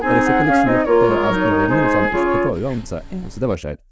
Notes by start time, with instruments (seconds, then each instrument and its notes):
0.00 bassoon C4, clarinet D#4, oboe G#4, flute G#5
0.24 flute F#5
0.45 clarinet C#4, bassoon C#4, flute F5
0.64 bassoon C4, clarinet D#4, flute D#5
0.85 bassoon A#3, clarinet F4, oboe A#4, flute C#5
1.08 bassoon G#3
1.28 bassoon F#3, clarinet D#4
1.49 bassoon D#3
1.68 bassoon G#3, oboe G#4, flute C5
2.09 bassoon C#3, clarinet F4, flute C#5